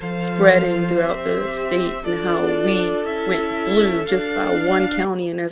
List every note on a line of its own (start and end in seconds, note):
0.00 1.02 F3
0.00 1.00 A4
0.00 2.02 C5
0.00 1.02 F5
1.02 2.03 C4
1.02 2.04 G4
1.02 2.04 E5
2.03 3.04 D4
2.03 3.04 F4
2.03 4.56 A4
2.03 3.05 D5
3.04 4.06 C#4
3.04 4.06 E4
3.04 4.05 E5
4.05 5.05 D4
4.05 5.05 F5
4.56 5.05 F5